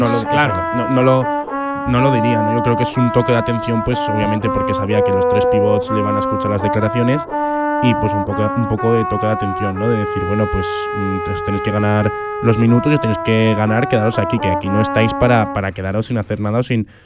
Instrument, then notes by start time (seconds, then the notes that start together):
trombone
0.02 C#4
0.24 D4
0.47 E4
1.21 D4
1.49 C#4
1.95 D4
2.93 E4
3.91 D4
4.41 C4
4.88 B3
5.85 C4
6.60 D4
6.78 E4
7.30 D4
8.29 C#4
8.77 F#4
9.75 G#4
12.67 E4
13.66 F#4
14.13 E4
14.38 D4
14.63 C#4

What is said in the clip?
no lo- Claro. exacto, No, no lo. No lo diría, ¿no? Yo creo que es un toque de atención, pues obviamente porque sabía que los tres pivots le iban a escuchar las declaraciones y pues un poco, un poco de toque de atención, ¿no? De decir, bueno, pues mm, tenéis que ganar los minutos y os tenéis que ganar, quedaros aquí, que aquí no estáis para, para quedaros sin hacer nada o sin,